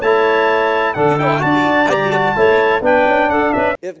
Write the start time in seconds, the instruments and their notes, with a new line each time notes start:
0.00 tuba A3, trombone E4, clarinet C#5, trumpet A5
0.94 tuba D3, trombone D4, clarinet A4, trumpet F#5
1.18 trombone E4, trumpet G5
1.39 tuba D4, trombone F#4, clarinet D5, trumpet A5
1.88 tuba G3, trombone G4, trumpet A#5
2.11 trombone F#4, trumpet A5
2.35 tuba A3, trombone E4, clarinet C#5
2.81 tuba B3, trombone D4, clarinet B4, trumpet G5
3.06 tuba C#4
3.29 tuba D4, clarinet A4, trumpet F#5
3.52 tuba C#4, clarinet B4, trumpet E5